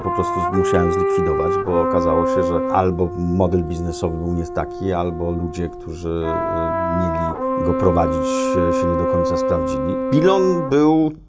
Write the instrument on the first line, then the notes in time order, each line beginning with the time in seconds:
trombone
0.00 F4
0.52 G4
1.69 C4
2.82 F4
6.21 E4
7.36 C4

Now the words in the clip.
po prostu musiałem zlikwidować, bo okazało się, że albo model biznesowy był nie taki, albo ludzie, którzy e, mieli go prowadzić e, się nie do końca sprawdzili. Bilon był